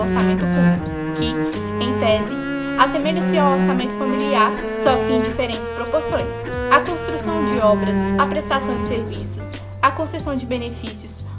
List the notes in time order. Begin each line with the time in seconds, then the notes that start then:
0.00 F#3
0.40 F3
0.78 D#3
1.53 G#3
2.27 C#4
3.03 F#3
3.80 G#3
4.60 A3
5.31 A#3
6.47 B3
6.87 A#3
7.23 G#3
7.61 G3
8.37 G#3